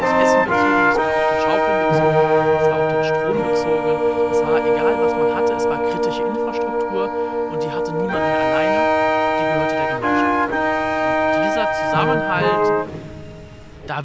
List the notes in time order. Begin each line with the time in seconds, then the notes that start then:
0.00 C4 D#4 C5 A5
0.47 D4 F4 A#4 F5
0.96 D#4 G5
1.90 D#3
3.34 A#3 D4 F5
8.08 D#4 G5
10.01 D4 F4 G#5
10.50 D#4 G5
11.93 D#3
12.38 G#3 G#4 C5